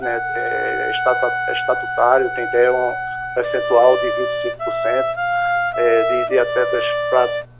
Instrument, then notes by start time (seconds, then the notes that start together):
clarinet
0.00 F#5
3.41 D5
4.58 E5
5.15 F5
5.72 E5
6.29 D5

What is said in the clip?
né? É, é estatutário, tem até um percentual de 25% é, de, de atletas para